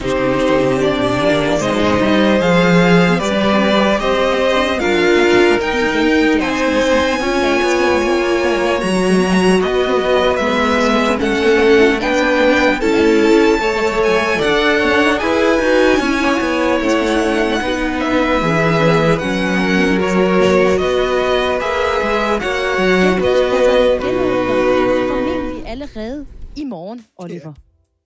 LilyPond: <<
  \new Staff \with { instrumentName = "violin" } { \time 4/4 \tempo 4 = 75 c''4 d''4 dis''4 f''4 | d''4 dis''4 f''4 g''4 | gis''2. ais''4 | dis''4 e''4 fis''4 g''4 |
a''4. gis''8 fis''4 gis''4~ | gis''4 fis''4. e''4. | fis''4 cis''4 dis''4 e''4 | fis''4 dis''4 b'2 | }
  \new Staff \with { instrumentName = "violin" } { \time 4/4 g'2 c''2 | b'4 c''4 ais'2 | c''4 cis''2. | b'2 a'4 b'4 |
a'4 cis''4 d''8 cis''8 b'4 | cis''2 b'2~ | b'8 ais'4. b'2 | cis''4 b'4 fis'2 | }
  \new Staff \with { instrumentName = "viola" } { \time 4/4 dis'4 d'4 dis'4 gis'4 | g'2 f'4 dis'4~ | dis'4 f'2 fis'4~ | fis'4 b4 cis'4 d'4 |
e'4 a'2 gis'8 fis'8 | e'2 dis'4 gis'4 | cis'4 fis'2 gis'4 | fis'2 dis'2 | }
  \new Staff \with { instrumentName = "cello" } { \time 4/4 c'4. ais8 gis8 g8 f4 | g4 c'4 d'4 dis'4 | c'4 cis'8 b8 ais4 fis4 | b4 gis4 a4 b4 |
cis'4 a4 d'4 e'8 dis'8 | cis'8 b8 a4 b4 e4 | fis2 b4 ais8 gis8 | ais8 fis8 b4 b,2 | }
>>